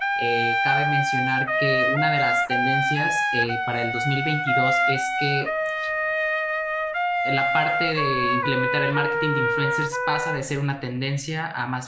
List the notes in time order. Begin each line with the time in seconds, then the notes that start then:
0.00 G5
1.47 D#5
1.96 F5
2.49 G5
2.95 G#5
3.48 F#5
4.46 F5
4.94 F#5
5.45 D#5
6.93 F5
7.95 C#5
8.42 B4
8.94 A#4
9.91 B4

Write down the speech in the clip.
Eh, cabe mencionar que una de las tendencias eh, para el 2022 es que la parte de implementar el marketing de influencers pasa de ser una tendencia a más